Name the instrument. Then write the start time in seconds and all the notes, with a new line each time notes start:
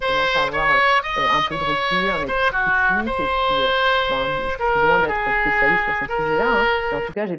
oboe
0.00 C5
0.52 C#5
1.03 D#5
1.50 C#5
2.27 C5
2.52 F#4
3.05 C5
4.59 A#4
5.08 G#4
6.09 A#4